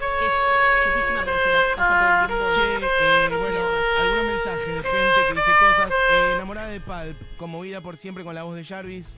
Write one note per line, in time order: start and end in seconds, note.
0.00 1.26 C#5
1.26 1.76 C5
1.77 2.28 F4
2.28 2.79 A#4
2.81 3.30 C5
3.30 4.82 A#4
4.84 5.34 C5
5.35 5.86 D5
5.89 6.40 C5